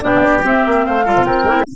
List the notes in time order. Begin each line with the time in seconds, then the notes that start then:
0.00 B3 D4 G4 D5
0.42 C4 E5
0.65 A#3
0.85 A3 C5 F5
1.04 G3 F4 A4
1.13 F3
1.24 C4 A#4 G5
1.47 E4